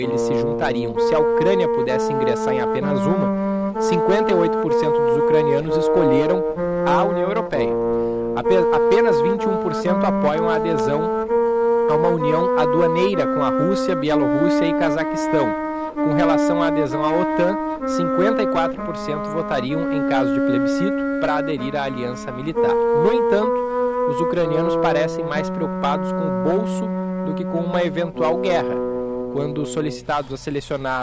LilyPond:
\new Staff \with { instrumentName = "bassoon" } { \time 4/4 \tempo 4 = 64 ais,4 ais4 a4 g4 | a4 ais4 dis4 f4 | ais,4 ais4 a8 g8 a4 | ais4 b4 c'4 d'4 |
dis'4 d'4 dis'4 c'4 | gis4 cis'2 gis4 | ais4 b4 e4 fis4~ | fis2 b,2 | }